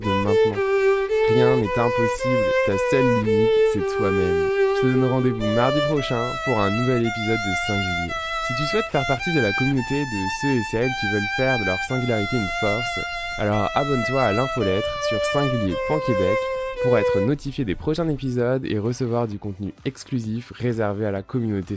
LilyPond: \new Staff \with { instrumentName = "violin" } { \time 4/4 \tempo 4 = 111 b'8 a'8 g'4 a'4 b'4 | c''4 b'4 a'4 g'4~ | g'2 d''4 e''4~ | e''4 f''2 e''4~ |
e''8 f''8 g''4 a''2 | g''2 f''2~ | f''4 e''2 d''4~ | d''4 c''2 b'4 | }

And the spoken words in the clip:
de maintenant. Rien n'est impossible, ta seule limite, c'est toi-même. Je te donne rendez-vous mardi prochain pour un nouvel épisode de Singulier. Si tu souhaites faire partie de la communauté de ceux et celles qui veulent faire de leur singularité une force, alors abonne-toi à l'infolettre sur singulier.québec pour être notifié des prochains épisodes et recevoir du contenu exclusif réservé à la communauté